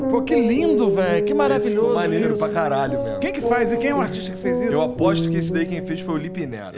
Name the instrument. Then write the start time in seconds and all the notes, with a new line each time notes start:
tuba
0.00 C4
0.29 A#3
0.56 G#3
0.82 G3
1.04 G#3
2.88 C#4
3.42 A#3
3.94 F#3
4.43 B3
4.97 E3
5.48 F#3